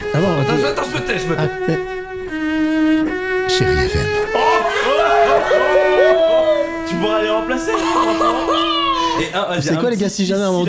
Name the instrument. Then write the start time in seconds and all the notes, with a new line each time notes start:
cello
0.00 G#4
0.74 F#4
2.28 D#4
3.09 F#4
3.86 G#4
4.25 A4
4.62 G#4
5.41 F#4
6.15 E4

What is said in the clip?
Ah bon, attends, attends, je me tais, je me tais. Ah, eh. Chéri FM. Tu pourras les remplacer, hein, franchement. Et un- vas-y, C'est un quoi les petit gars si jamais à un ici, moment